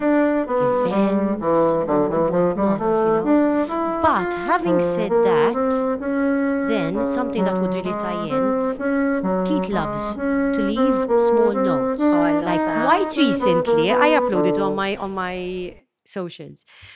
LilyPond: \new Staff \with { instrumentName = "bassoon" } { \time 4/4 \tempo 4 = 130 d'4 b4 g4 e4 | d8 e8 f8 g8 a4 d'4 | e'4 f'4 f4 ais4 | c'4 cis'2 cis4 |
fis4 gis4 c'4 cis'4 | fis4 gis4 cis'4~ cis'16 c'8. | ais4 c'4 d'4 dis'4~ | dis'8 cis'8 b8 ais8 b4 d4 | }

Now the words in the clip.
events Yeah, or whatnot, hmm. you know. But having said that, then something that would really tie in, Keith loves to leave small notes. Oh, I love like that. quite recently, I uploaded on my on my socials.